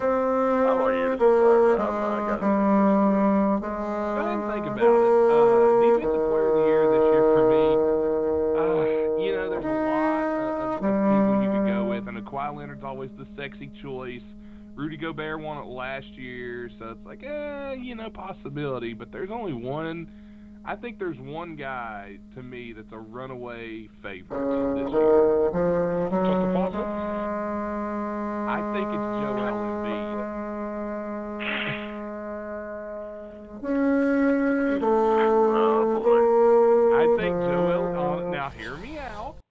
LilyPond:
\new Staff \with { instrumentName = "bassoon" } { \time 4/4 \tempo 4 = 50 c'4 ais8 gis8 g4 gis4 | ais4 dis2. | dis'4 g4 gis2~ | gis1~ |
gis1~ | gis16 cis8 dis8 f8 fis8 gis4.~ gis16~ | gis1 | cis'4 a4 ais4 f4 | }